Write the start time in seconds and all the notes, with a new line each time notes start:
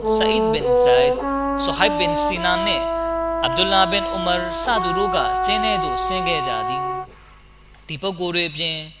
0.00 A3
0.59 B3
1.20 C#4
1.78 D4
2.34 E4
4.73 F#4